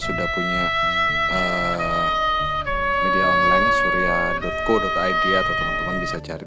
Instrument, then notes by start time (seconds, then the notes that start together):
oboe
0.01 E5
1.78 D#5
2.65 C#5
4.40 D#5